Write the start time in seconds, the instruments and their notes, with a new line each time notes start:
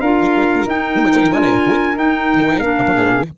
0.00 tuba D4, clarinet F4, flute A#4, trumpet F5
0.66 tuba D#4, clarinet D#4, trumpet G5
1.31 tuba D4, clarinet F4, trumpet G#5
1.95 clarinet D#4, tuba D#4, trumpet G5
2.59 tuba A#3, clarinet D4, trumpet F5
2.94 flute G#4